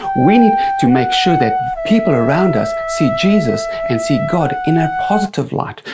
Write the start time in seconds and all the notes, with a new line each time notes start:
0.00 G5
0.87 F#5
1.74 E5
4.38 F#5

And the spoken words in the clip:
We need to make sure that people around us see Jesus and see God in a positive light.